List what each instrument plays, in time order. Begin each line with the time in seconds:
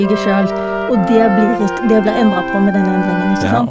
0.00 bassoon G3, clarinet G4, oboe C5, flute E5
0.49 oboe A#4
0.91 bassoon F3, clarinet C4, oboe A4, flute F5
1.35 clarinet F4
1.58 oboe A#4, flute G5
1.81 bassoon C3, oboe C5
2.31 clarinet E4
2.71 bassoon G3, clarinet D4, oboe B4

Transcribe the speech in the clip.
velge sjøl. Og det blir, det blir endra på med denne endringen. ikke sant?